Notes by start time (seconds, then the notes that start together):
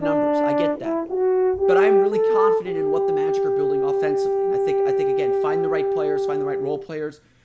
0.00 D4
0.81 E4
1.09 F#4
1.57 G4
2.10 A4
2.65 G4